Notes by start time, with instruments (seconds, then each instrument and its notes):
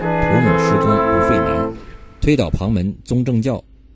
0.00 cello E3, trombone D4, oboe G#4, clarinet B4
0.43 trombone C4, clarinet A4
0.84 cello A2, oboe E4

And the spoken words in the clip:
土母施工不费难。推倒旁门宗正教，